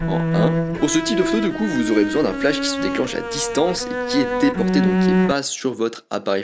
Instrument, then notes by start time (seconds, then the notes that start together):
cello
0.00 E3
0.78 E4
1.50 D#4
2.29 C#4
3.04 A#3
3.78 B3
4.55 F#3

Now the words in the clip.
En 1, pour ce type de photo, du coup, vous aurez besoin d'un flash qui se déclenche à distance et qui est déporté, donc qui est pas sur votre appareil